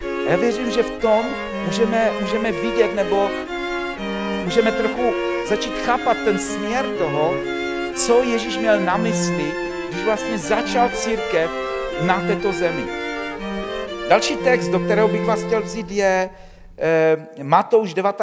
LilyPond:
<<
  \new Staff \with { instrumentName = "violin" } { \time 4/4 \tempo 4 = 121 cis''4 dis''4 f''4 dis''4~ | dis''4 cis''4 dis''4 f''4 | dis''4 f''4 cis''4 dis''4 | f''4 dis''4 cis''4 f''4 |
g''2 a''2 | g''8 a''8 g''4. f''8 e''4 | f''4 g''4 f''4 dis''4 | d''4 c''2. | }
  \new Staff \with { instrumentName = "violin" } { \time 4/4 gis'2 cis''2 | c''4 ais'4 gis'8 fis'8 f'4 | ais'4 c''4 ais'4. gis'8~ | gis'1 |
cis''4 c''2. | ais'8 c''8 d''8 ais'8 c''8 d''8 c''4~ | c''4 ais'2~ ais'8 c''8 | d''8 ais'4. a'2 | }
  \new Staff \with { instrumentName = "viola" } { \time 4/4 f'4 dis'4 ais'2 | gis'4 f'4 dis'4 cis'4~ | cis'4 c'4 f'4 dis'4~ | dis'8 cis'4 c'8 f'2~ |
f'4 e'4 f'2~ | f'8 e'8 d'4 a'4 g'4 | f'2~ f'8 g'16 gis'16 g'4 | f'1 | }
  \new Staff \with { instrumentName = "cello" } { \time 4/4 cis'4 c'4 ais8 gis8 g4 | gis4 ais4 c'4 cis'4 | g4 a4 ais4 c'4 | cis'4 gis4 cis4 cis'4 |
c'8 ais8 c'4 f4 f'8 e'8 | d'8 c'8 ais8 g8 a8 ais8 c'8 ais8 | a8 f8 ais8 c'8 d'4 g8 a8 | ais4 f2. | }
>>